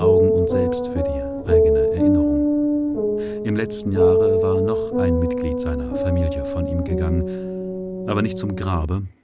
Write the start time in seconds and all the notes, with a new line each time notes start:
0.00 A3
0.49 B3
0.94 C#4
1.48 A3
1.97 D4
2.95 G#3
3.93 A3
4.91 B3
5.90 C#4
6.88 F#3